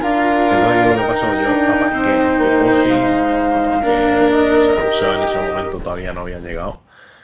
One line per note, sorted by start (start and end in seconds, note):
0.00 0.97 D4
0.00 0.95 F4
0.00 1.90 A#4
0.00 0.96 F5
0.95 3.81 D#4
0.95 1.43 D#4
0.95 2.86 G5
1.43 1.91 D4
1.91 2.37 C4
1.91 3.81 C5
2.37 2.85 A#3
2.88 3.83 G#3
2.88 4.30 F5
3.81 4.77 A#3
3.81 4.77 D4
3.81 5.71 A#4
4.30 5.73 D#5
4.77 5.72 D#3
4.77 5.75 G4